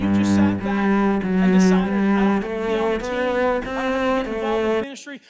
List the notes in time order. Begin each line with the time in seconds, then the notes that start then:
0.00 G2
0.60 G3
1.23 F#3
1.83 G3
2.42 A3
3.00 B3
3.65 C4
4.25 A3